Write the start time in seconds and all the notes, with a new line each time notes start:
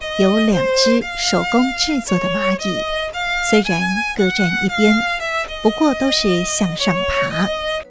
0.00 D#5
0.52 C5
1.01 F5
2.07 C#5
2.58 D#5
3.13 F5
3.64 G#5
4.18 F#5
4.68 F5
5.20 E5
5.48 D#5
6.78 C#5
7.30 D#5